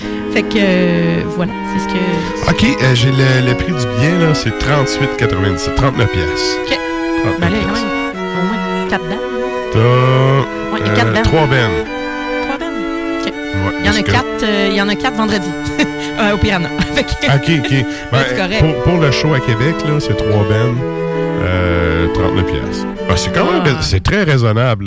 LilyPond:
<<
  \new Staff \with { instrumentName = "violin" } { \time 4/4 \tempo 4 = 81 gis'2 ais'4 b'4 | cis''4 dis''8 e''8 fis''4 e''4 | fis''4 gis''4 fis''4 e''4 | dis''2 e''4 fis''4 |
g''4 e''4 fis''4 e''4 | fis''1~ | fis''4 d''4 e''4 d''8 cis''8 | b'4 a'2 d''4 | }
  \new Staff \with { instrumentName = "violin" } { \time 4/4 dis'2 ais'4. gis'8 | fis'2 gis'2 | b'2 cis''4 ais'4 | b'2. a'4 |
b'4 a'2.~ | a'1~ | a'4 b'2 a'4 | gis'4 e'2 a'8 g'8 | }
  \new Staff \with { instrumentName = "viola" } { \time 4/4 b2 dis'2 | cis'4 b8 cis'8 dis'4 cis'4 | fis'4 e'4 cis'4 fis'4~ | fis'2 e'2 |
d'4 e'4 d'4. cis'8 | d'1~ | d'4 fis'4 e'2~ | e'8 d'8 cis'4. b8 a4 | }
  \new Staff \with { instrumentName = "cello" } { \time 4/4 gis,4 gis4 g4 gis4 | ais4 b4 c'4 cis'4 | dis'4 e'4 ais4 fis4 | b4 a4 gis4 a4 |
b4 cis'4 d'4 a4 | d2. d'4~ | d'8 cis'8 b8 a8 gis4 a4 | e4 a,4 a8 g8 fis4 | }
>>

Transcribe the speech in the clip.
Fait que, euh, voilà, c'est ce que... OK, euh, j'ai le, le prix du billet, là, c'est 38,97. 39$. piastres. OK. 39 Ben là, il y a quand même au moins quatre bandes, là. T'as Ouais, il y a quatre euh, bandes. trois bennes. Trois bandes? OK. Ouais, Il y en a que- quatre, euh, il y en a quatre vendredi euh, au Piranha. OK, OK. Ben, correct. pour, pour le show à Québec, là, c'est trois bennes, euh, 39$. piastres. Ben, c'est quand même Ah. c'est très raisonnable.